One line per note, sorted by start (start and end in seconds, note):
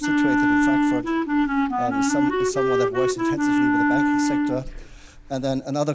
0.00 1.03 D4
1.03 1.24 E4
1.26 1.47 D4
1.47 1.68 C#4
1.69 1.89 B3
1.89 2.08 C#4
2.08 2.29 D4
2.29 2.50 F#4
2.53 2.91 G4
2.91 3.12 F#4
3.15 3.36 E4
3.36 4.62 D4